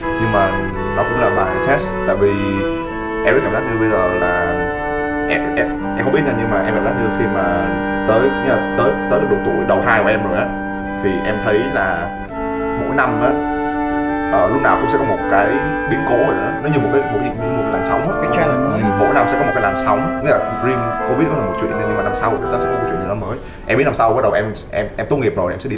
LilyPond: <<
  \new Staff \with { instrumentName = "flute" } { \time 4/4 \tempo 4 = 83 b'1 | cis''2 fis''2 | g''1~ | g''1~ |
g''4 e''4 fis''4. g''8 | a''4 g''2 fis''4 | e''4 d''4 g''8 f''8 e''4~ | e''8 d''8 c''4. b'16 a'16 g'4 | }
  \new Staff \with { instrumentName = "oboe" } { \time 4/4 gis'4 a'4 gis'8 a'8 b'4 | a'1 | ais'1~ | ais'2. b'4~ |
b'4 a'2.~ | a'1~ | a'8 g'8 f'4 g'2 | e'2 fis'4 e'4 | }
  \new Staff \with { instrumentName = "clarinet" } { \time 4/4 e'4 fis'2 e'4~ | e'2 d'2~ | d'1~ | d'1~ |
d'4 cis'4 d'2 | e'4 d'4 e'4 d'4 | cis'4 a4 d'4 c'4 | b4. a4 b16 c'16 b4 | }
  \new Staff \with { instrumentName = "bassoon" } { \time 4/4 e4. dis8 e8 fis8 gis8 e8 | a4 a,4 d2 | g1~ | g1~ |
g4 a4 d4 d'4 | cis'4 b4 cis'4 d'4 | a4 d4 b4 c'4 | gis4 a4 dis4 e4 | }
>>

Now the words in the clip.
Nhưng mà nó cũng là bài test. Tại vì em cảm giác như bây giờ là em, em, em không biết nha nhưng mà em cảm giác như khi mà tới là tới tới độ tuổi đầu hai của em rồi á thì em thấy là mỗi năm á ờ, lúc nào cũng sẽ có một cái biến cố rồi đó. Nó như một cái một cái như một cái làn sóng á. Cái challenge mới. Ừ, mỗi năm sẽ có một cái làn sóng. Nghĩa là riêng covid đó là một chuyện nhưng mà năm sau chúng ta sẽ có một chuyện gì đó mới. Em biết năm sau bắt đầu em em em tốt nghiệp rồi em sẽ đi